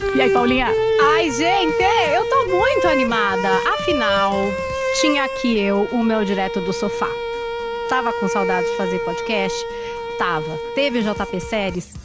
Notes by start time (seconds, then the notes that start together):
0.00 G4
0.65 A4
1.25 A#4
2.47 C5
3.08 A#4
3.71 D5
4.30 C5
5.56 A#4